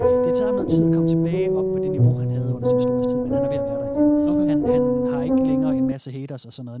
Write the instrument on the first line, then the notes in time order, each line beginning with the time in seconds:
tuba
0.00 B3
0.67 E3
1.31 F#3
1.97 B2
2.62 B3
3.30 C#4
3.95 D4
4.63 B3
5.28 C4